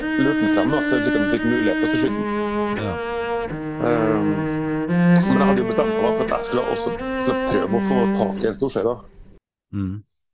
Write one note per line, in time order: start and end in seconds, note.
0.00 0.68 D#4
0.68 1.37 D4
1.37 2.07 D#4
2.07 2.77 G#3
2.79 3.49 A#3
3.50 4.88 D#3
4.88 5.22 F3
5.22 5.57 G3
5.58 6.28 A3
6.30 6.99 A#3
6.99 7.66 C4
7.66 8.36 G3